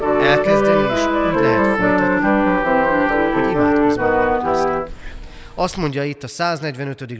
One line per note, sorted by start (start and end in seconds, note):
0.00 0.44 D3
0.00 0.44 F#4
0.00 0.45 A4
0.00 0.88 D5
0.44 0.88 G3
0.44 0.88 G4
0.44 1.34 B4
0.88 1.33 G#3
0.88 1.77 E4
0.88 1.10 E5
1.12 1.31 D5
1.31 1.55 A3
1.31 2.21 A4
1.31 1.75 C5
1.56 1.78 G3
1.77 2.22 F#3
1.77 2.63 D4
1.77 1.98 D5
1.98 2.20 C5
2.21 2.44 G3
2.21 3.96 G4
2.21 2.64 B4
2.44 2.62 F#3
2.62 3.07 E3
2.62 2.85 C4
2.62 3.08 C5
2.89 3.11 D4
3.08 3.30 D3
3.08 3.54 E4
3.08 3.32 B4
3.32 3.53 C3
3.32 3.97 A4
3.53 3.97 D3
3.53 3.97 D4
3.96 4.42 D#3
3.96 4.85 B3
3.96 4.40 F#4
3.96 4.41 B4
4.42 4.86 E3
4.42 4.88 E4
4.42 4.86 G4